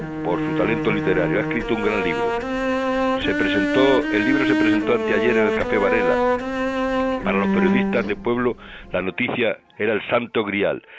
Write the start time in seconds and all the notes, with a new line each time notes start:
0.00 D#3
1.61 A#3
2.41 C4
3.22 D4
4.02 D#4
4.81 A3
5.61 B3
6.40 C4
7.23 G3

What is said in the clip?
por su talento literario. Ha escrito un gran libro. Se presentó, el libro se presentó anteayer en el Café Varela. Para los periodistas de pueblo, la noticia era el Santo Grial